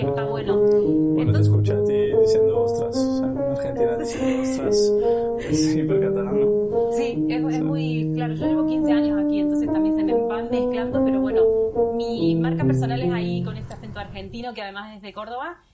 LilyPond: \new Staff \with { instrumentName = "tuba" } { \time 4/4 \tempo 4 = 143 cis4 gis4 dis4 gis,4 | gis4 a4 ais4 c'4 | cis'4 ais4 c'4 gis4 | ais4 dis4 g4 gis4 |
ais4 dis2. | dis'4 d'2 dis'4 | ais4 b4 c'4 a4 | ais4 e4 c4 f4 | }